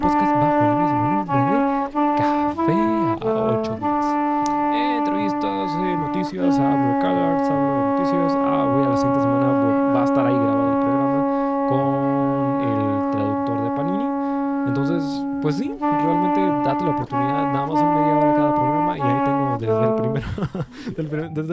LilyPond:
\new Staff \with { instrumentName = "saxophone" } { \time 4/4 \tempo 4 = 95 d'2 cis'4 d'4 | e'4 a4 d'2~ | d'2 cis'2~ | cis'1~ |
cis'1~ | cis'1~ | cis'4 d'2 cis'4 | d'2 cis'4 a4 | }